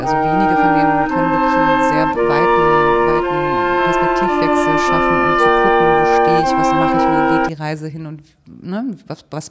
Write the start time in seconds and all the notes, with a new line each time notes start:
0.00 D#4 A#4 G5
0.53 D4
1.08 C4 C5 A5
2.14 A#3 F4 D5 A#5
3.22 F4 C5 A5
3.76 E4
4.27 D4 D5
4.85 C4
5.37 A#3 G5
6.42 C4 E4 C5
6.96 A#4